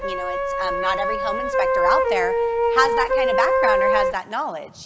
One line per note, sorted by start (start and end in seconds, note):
0.00 1.52 C#5
1.52 2.04 C5
2.04 3.08 A#4
3.08 4.12 C5